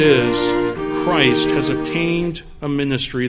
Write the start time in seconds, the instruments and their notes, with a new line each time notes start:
0.00 cello A#2, viola D4, violin F4 A#4
0.73 cello D#3, viola A#3, violin D#4 G4